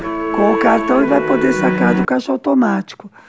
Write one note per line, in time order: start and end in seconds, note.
0.00 1.04 A3
0.00 1.56 A3
0.00 1.03 E4
0.00 1.01 C#5
1.01 2.05 D#3
1.01 2.05 F#4
1.01 2.05 B4
1.56 2.05 F#3